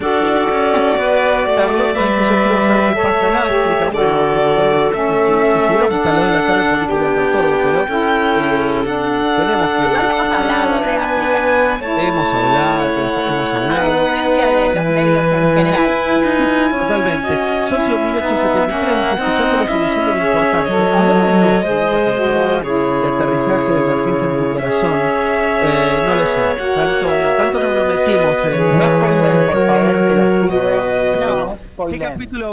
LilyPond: <<
  \new Staff \with { instrumentName = "violin" } { \time 4/4 \tempo 4 = 61 d''2 e''2 | d''4 e''4 fis''4 g''4~ | g''4 fis''2 gis''4 | a''4 fis''2 gis''4~ |
gis''2. fis''4 | e''4 dis''2 cis''4~ | cis''4 e''2 fis''8 e''8 | dis''4 cis''2 dis''4 | }
  \new Staff \with { instrumentName = "clarinet" } { \time 4/4 a'4 b'8 d''4. cis''4 | a'2. g'4 | a'2. b'4 | cis''2 b'2~ |
b'4 cis''8 dis''8 e''4. dis''8~ | dis''8 cis''4. c''4 gis'4~ | gis'4 cis''2. | b'2 ais'4 b'4 | }
  \new Staff \with { instrumentName = "saxophone" } { \time 4/4 fis'2 b'4 a'8 g'8 | fis'4 cis'4 d'2 | e'4 d'2. | e'2 dis'4 e'4~ |
e'4. fis'8 e'8 dis'8 cis'8 dis'8 | e'8 gis'8 a'4 gis'8 fis'8 e'4~ | e'4 gis'2 fis'4~ | fis'4 gis'4 fis'2 | }
  \new Staff \with { instrumentName = "cello" } { \time 4/4 d'8 cis'8 b8 a8 g4 a4 | d4 a4 d'4 b4 | cis'4 d'4. cis'8 b4 | a2 b4 e4 |
e'8 dis'8 cis'4. b8 ais8 c'8 | cis'4 fis4 gis4 cis4~ | cis4 cis'4. b8 ais4 | b4 e4 fis4 b,4 | }
>>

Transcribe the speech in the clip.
y China. Charlotte nos dice, yo quiero saber qué pasa en África. Bueno, este, con esto, si, si, siguiéramos hasta las 2 de la tarde, por ahí podría entrar todo, pero eh, tenemos que... Igual hemos hablado de África. Hemos hablado, hemos hablado. A diferencia de los medios en general. Totalmente. Socio 1873 dice, escuchándolos y leyendo lo importante, ¿habrá o no segunda temporada de aterrizaje de emergencia en tu corazón? Eh, no lo sé. Tanto, no, tanto nos metimos en... No spoilen, por favor, se los pido. No. ¿Qué capítulo